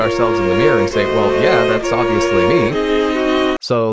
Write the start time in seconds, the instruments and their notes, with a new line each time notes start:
0.00 cello A#3, viola F4, violin A#4 C#5
0.90 cello A3, viola F#4, violin C5 D#5
1.80 cello A#3, viola F4, violin A#4 C#5
2.67 cello C4, viola D#4, violin G#4 D#5
3.14 violin F#4